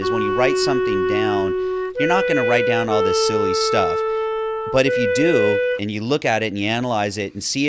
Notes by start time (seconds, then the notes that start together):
0.00 F#4
1.94 B4
2.87 A4
4.83 B4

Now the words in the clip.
is when you write something down you're not going to write down all this silly stuff. But if you do and you look at it and you analyze it and see